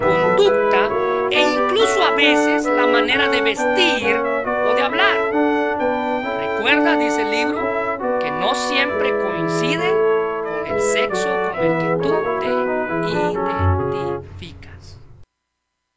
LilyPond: <<
  \new Staff \with { instrumentName = "trumpet" } { \time 4/4 \tempo 4 = 135 e''4 b'4 cis''4 d''4 | e''4 fis''4 e''4 fis''4 | g''4 fis''8 e''8 d''4 e''4 | fis''4 g''2 fis''4~ |
fis''4 e''4 d''2~ | d''2 cis''4. d''8 | e''4 d''4 e''4 cis''4 | b'2 a'4 gis'4 | }
  \new Staff \with { instrumentName = "horn" } { \time 4/4 g'8 a'8 b'4 fis'4. b'8 | a'2 gis'4 a'4 | b'4 cis''4 b'4 a'4~ | a'4 b'4 a'2~ |
a'2 b'2~ | b'4 gis'4 a'2 | b'4 a'4 b'8 gis'4 fis'8~ | fis'4 gis'4. fis'4 f'8 | }
  \new Staff \with { instrumentName = "trombone" } { \time 4/4 b4 e'2 d'8 g'8 | fis'8 e'8 d'4 b4 cis'4 | d'4 cis'4 fis'4 e'4 | d'2 e'4 d'4~ |
d'4 e'4 fis'2 | e'1~ | e'4 fis'4 b4 cis'16 dis'16 e'8~ | e'8 dis'8 e'8 d'8 cis'2 | }
  \new Staff \with { instrumentName = "tuba" } { \time 4/4 e8 fis8 gis4 ais4 b4 | cis'4 d'2 cis'4 | b4 ais4 b4 cis'4 | d'4 b4 cis'4 d'4~ |
d'4 cis'4 b2 | gis4 e4 a2 | gis4 fis4 e4 a8 ais8 | b4 e8 f8 fis8 fis,8 cis4 | }
>>